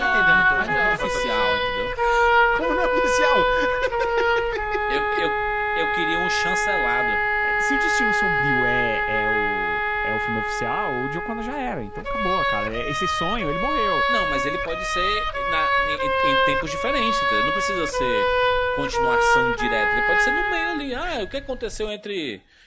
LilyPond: \new Staff \with { instrumentName = "oboe" } { \time 4/4 \tempo 4 = 92 fis'4 gis'8 b'4. ais'4 | b'2 ais'4 gis'4~ | gis'1~ | gis'1~ |
gis'2~ gis'8 cis''4 dis''8~ | dis''8 cis''2 dis''4 cis''8~ | cis''8 c''4 cis''2 b'8~ | b'4 ais'4 gis'2 | }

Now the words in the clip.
tô entendendo todo- Mas não é oficial, entendeu? Como não é oficial? Eu, eu, eu queria um chancelado. É, Se o Destino Sombrio é, é, o, é o filme oficial, o Connor já era. Então acabou, cara. É, Esse sonho, ele morreu. Não, mas ele pode ser na, em, em tempos diferentes, entendeu? Não precisa ser continuação direta. Ele pode ser no meio ali. Ah, o que aconteceu entre.